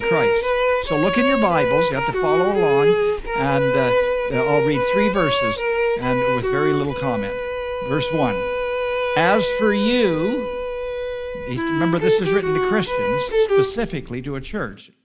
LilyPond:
\new Staff \with { instrumentName = "violin" } { \time 4/4 \tempo 4 = 140 ais'4 b'4 cis''4. b'8~ | b'8 ais'8 fis'4 gis'4. ais'8 | b'2 ais'4 b'4 | cis''4 ais'4 b'4 fis'4 |
b'1~ | b'1~ | b'2. e'4 | a'8 g'8 fis'4 b'4 a'8 g'8 | }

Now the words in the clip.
Christ. So, look in your Bibles, you have to follow along, and uh, I'll read three verses and with very little comment. Verse 1 As for you, remember this is written to Christians, specifically to a church